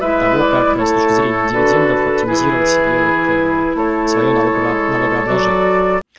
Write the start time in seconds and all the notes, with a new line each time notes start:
0.00 G#3 E4 B4 E5
0.38 D5
0.77 A3 A4 C#5
1.52 D3 F#4 B4
2.25 E3 E4 G#4
3.75 A3 A4 C#5
4.51 G#3
5.25 F#3 F#4 D5